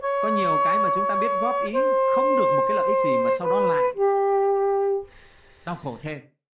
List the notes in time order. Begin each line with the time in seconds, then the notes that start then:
0.00 C#5
1.72 C5
3.40 B4
3.93 G4